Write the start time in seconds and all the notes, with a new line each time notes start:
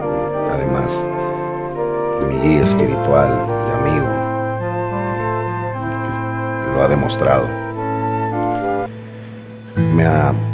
0.00 A#3 D4 F4 D5
0.32 D#4 G4
0.55 F3 F4 A4
0.62 C5
1.74 A#3 A#4 D5
2.30 A3 G4 E5
2.63 G3
2.86 A3 F4 C5 F5
3.45 A#3 D5 G5
4.01 C4 E4 C5
4.56 F3 F4 A5
4.90 G3
5.17 A3
5.45 F3
5.72 C4 E4 G5
7.45 A#4
7.74 C#4 A4 A5
8.29 D4 F4 F5
8.58 G4 B4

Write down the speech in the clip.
además mi guía espiritual y amigo, que lo ha demostrado, me ha